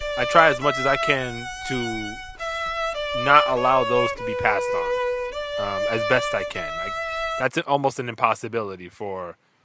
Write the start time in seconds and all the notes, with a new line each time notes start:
0.00 D5
0.61 E5
1.17 F#5
2.39 E5
2.94 D5
3.56 C#5
4.17 B4
5.32 D5
6.54 E5